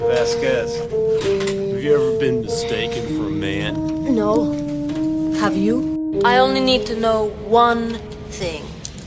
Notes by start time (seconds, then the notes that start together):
0.00 A#3
0.90 A3
1.22 G3
1.83 A3
2.47 A#3
3.05 D#3
3.67 D#4
4.31 D4
4.90 D#4
6.13 G3
6.72 G#3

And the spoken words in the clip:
Vasquez. Have you ever been mistaken for a man? No. Have you? I only need to know one thing.